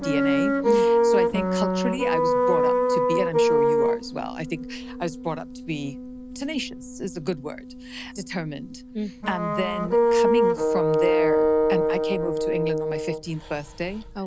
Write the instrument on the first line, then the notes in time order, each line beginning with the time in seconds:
bassoon
0.00 C#4
0.63 A#3
1.33 F#3
1.98 B3
3.32 A#3
3.96 B3
9.22 G#3
9.89 A#3
10.56 D#3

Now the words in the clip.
DNA. Mm. So I think culturally, I was brought up to be, and I'm sure you are as well. I think I was brought up to be tenacious is a good word, determined. Mm. And then coming from there, and I came over to England on my 15th birthday. Oh